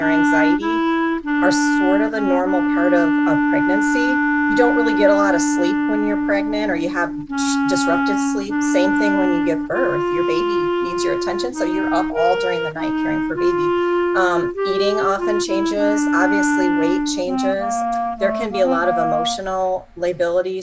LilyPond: \new Staff \with { instrumentName = "clarinet" } { \time 4/4 \tempo 4 = 99 d'4 e'4 d'4. cis'8 | d'1~ | d'1 | cis'2 d'2 |
f'2. dis'4 | ais'4 dis'4 f'2 | g'4 f'8 e'8 d'2~ | d'8 c'8 ais4 a8 ais16 c'16 ais4 | }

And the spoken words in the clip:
or anxiety are sort of a normal part of, of pregnancy. You don't really get a lot of sleep when you're pregnant or you have disrupted sleep. Same thing when you give birth. Your baby needs your attention. So you're up all during the night caring for baby. Um, eating often changes. Obviously, weight changes there can be a lot of emotional lability,